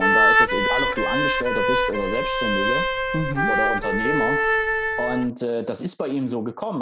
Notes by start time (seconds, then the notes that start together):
0.00 A4
0.47 B4
0.96 C5
1.44 B4
1.92 C5
3.35 G4
3.81 A4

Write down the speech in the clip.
Und da ist es egal, ob du Angestellter bist oder Selbstständige mhm. oder Unternehmer. Und äh, das ist bei ihm so gekommen.